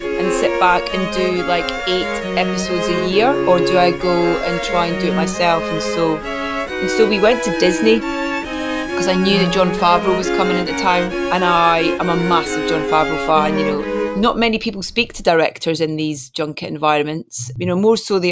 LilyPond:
<<
  \new Staff \with { instrumentName = "violin" } { \time 4/4 \tempo 4 = 135 cis''2 dis''4 f''4~ | f''4 dis''2 cis''4~ | cis''4 f''2 dis''4~ | dis''2 e''4 fis''4 |
gis''2 a''4 gis''4~ | gis''2 dis''4 f''4 | fis''4 gis''2 fis''4~ | fis''4 f''4 dis''8 cis''8 b'4 | }
  \new Staff \with { instrumentName = "violin" } { \time 4/4 gis'4 ais'8 cis''4 c''8 cis''4~ | cis''2 c''4 gis'4~ | gis'4 cis''2. | c''2 cis''4 b'4~ |
b'2 cis''4 dis''4 | cis''2 c''8 ais'8 gis'4 | ais'8 c''8 cis''4. c''8 ais'4 | gis'2 ais'4 gis'4 | }
  \new Staff \with { instrumentName = "viola" } { \time 4/4 f'2 gis'2 | ais'2 gis'8 fis'8 f'4~ | f'4 gis'4 ais'2 | gis'2. fis'4 |
e'2. dis'4 | f'8 fis'8 gis'4. fis'8 f'8 dis'8 | cis'8 dis'8 f'8 fis'8 gis'8 f'8 fis'8 f'8 | dis'4 cis'4 ais4 dis'4 | }
  \new Staff \with { instrumentName = "cello" } { \time 4/4 cis'8 c'8 ais4 gis4 cis'8 c'8 | ais8 gis8 fis4 gis4 cis4~ | cis4 cis'8 c'8 ais8 gis8 fis4 | gis2 cis'4 dis'4 |
e'4 dis'4 cis'4 c'4 | cis'4 f8 fis8 gis4 cis'8 c'8 | ais4 cis'8 dis'8 f'8 cis'8 dis'8 cis'8 | c'4 cis'4 g4 gis4 | }
>>